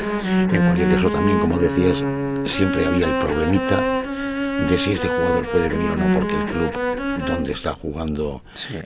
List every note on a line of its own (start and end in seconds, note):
0.00 0.23 G#3
0.23 0.49 F#3
0.51 0.76 F3
0.76 1.01 F#3
1.01 1.49 G#3
1.49 2.51 C#3
2.52 3.01 C#4
3.01 3.27 C4
3.31 3.54 A#3
3.54 4.04 C4
4.04 4.93 C#4
4.96 5.44 B3
5.44 5.69 A#3
5.72 5.97 G#3
5.97 6.21 F#3
6.21 6.46 G#3
6.50 6.73 A#3
6.73 6.97 B3
6.97 7.20 C#4
7.20 7.45 C4